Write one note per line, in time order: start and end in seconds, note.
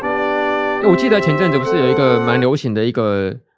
0.00 0.82 B3
0.00 0.83 D4
0.00 1.62 G4
0.00 0.82 D5
0.82 1.63 C4
0.82 2.45 C4
0.82 1.63 E5
1.63 2.44 A3
1.63 2.44 A4
1.63 2.45 F#5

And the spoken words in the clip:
哎，我记得前阵子不是有一个蛮流行的一个